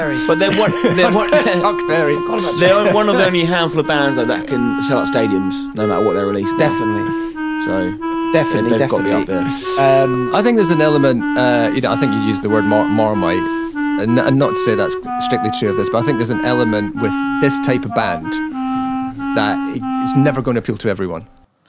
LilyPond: \new Staff \with { instrumentName = "clarinet" } { \time 4/4 \tempo 4 = 94 dis'4 f'2.~ | f'2 dis'4 cis'4~ | cis'4 gis'4 e'4. dis'8~ | dis'8 e'4. d'8 cis'8 fis'4~ |
fis'8 e'4 d'4 cis'4 d'8~ | d'8 e'4 d'8 e'8 fis'4 b8~ | b8 fis'8 e'8 dis'4 cis'4. | ais8 dis'8 c'4 cis'4 c'4 | }